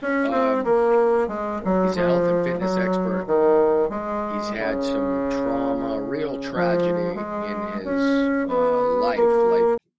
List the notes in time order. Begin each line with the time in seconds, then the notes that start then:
0.02 C#4
0.31 C4
0.64 A#3
1.27 G#3
1.64 F#3
1.95 F3
2.59 F#3
3.26 D#3
3.89 G#3
4.58 C#3
6.55 F3
7.14 G#3
7.84 C#4
8.48 B3
9.15 A#3